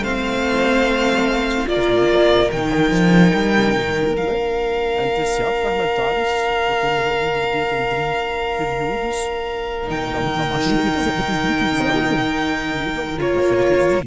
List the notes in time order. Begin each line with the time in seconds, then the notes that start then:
0.00 A3 C4 C5 F5
1.66 A#3 F4 A#4 D5
2.51 D#3 D#4 G5
2.90 F3
3.34 G3
3.75 D#3
4.14 A#3 D4 F5
9.86 D#3 D#4 G5
13.17 A#3 F4 C#5